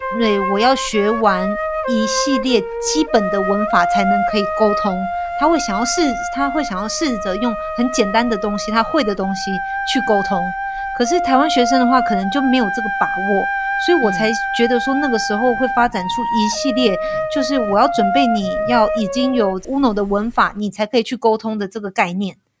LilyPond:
\new Staff \with { instrumentName = "flute" } { \time 4/4 \tempo 4 = 98 c''4. cis''8 dis''4 c''4 | ais'4 dis''4 f''4 dis''4 | f''2. dis''4~ | dis''2. g''4~ |
g''2 f''2 | g''1~ | g''2 ais''4 dis''4~ | dis''4 f''4 dis''4 cis''4 | }